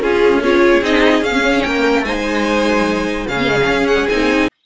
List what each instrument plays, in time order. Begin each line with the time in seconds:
0.00 cello C#4, viola C#4, violin F4 G#4
0.42 viola F4, violin G#4 C#5
0.81 cello C4, viola D#4, violin D#5
1.21 cello C#4, viola C#4, violin F5
1.62 cello A#3, violin A#4 G5
2.03 cello G#3, viola D#4, violin C5 G#5
3.27 cello C#3, viola C#4, violin G#4 F5
3.67 cello C#4
3.87 violin F#5
4.08 cello C4, viola D#4, violin G#5